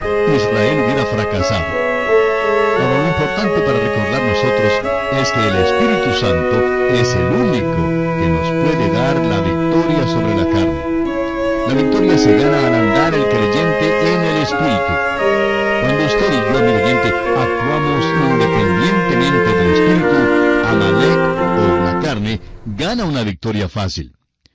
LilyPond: <<
  \new Staff \with { instrumentName = "trumpet" } { \time 4/4 \tempo 4 = 87 dis''2 e''2 | fis''4 dis''2 e''4 | fis''4 dis''2 gis''4~ | gis''1~ |
gis''4. fis''8 e''4 dis''4~ | dis''4 f''4 dis''2 | f''4 cis''4. c''4.~ | c''4 ais'2 a'4 | }
  \new Staff \with { instrumentName = "violin" } { \time 4/4 c''2 cis''2~ | cis''2 c''4 cis''4~ | cis''4 b'2.~ | b'1 |
cis''4 gis'4. ais'8 c''4~ | c''4 cis''2 c''4~ | c''4. ais'2~ ais'8 | a'4 f'4 g'4 f'4 | }
  \new Staff \with { instrumentName = "cello" } { \time 4/4 gis'2. a'4~ | a'4 gis'2. | fis'2. e'4~ | e'1~ |
e'4 dis'4 e'4 gis'4~ | gis'2 ais'4 gis'8 g'8 | f'2 g'4 f'4~ | f'8 dis'8 d'4 c'2 | }
  \new Staff \with { instrumentName = "tuba" } { \time 4/4 gis2 cis'8 b8 a8 gis8 | fis4 gis2 cis'4 | ais4 b4 b,4 e4~ | e2. e'4 |
cis'4 c'4 cis'4 gis4~ | gis4 cis'4 g4 gis4 | a4 ais4 e4 f4~ | f4 ais4 e4 f4 | }
>>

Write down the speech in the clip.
Israel hubiera fracasado. Ahora lo importante para recordar nosotros es que el Espíritu Santo es el único que nos puede dar la victoria sobre la carne. La victoria se gana al andar el creyente en el Espíritu. Cuando usted y yo, amigo oyente, actuamos independientemente del Espíritu, Amalek o la carne gana una victoria fácil.